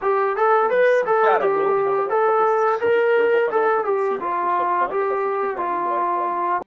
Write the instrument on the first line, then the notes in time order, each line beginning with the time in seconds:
trombone
0.01 G4
0.36 A4
0.69 B4
1.06 A4
1.40 G4
2.09 A4
2.80 A#4
3.50 A4
3.84 G4
4.20 F4
4.90 G4
5.57 F4